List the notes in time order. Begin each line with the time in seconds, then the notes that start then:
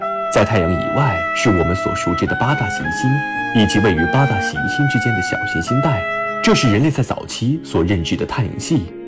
0.00 E5
2.26 F#5
2.83 G#5
3.96 G5
4.54 F#5
5.66 E5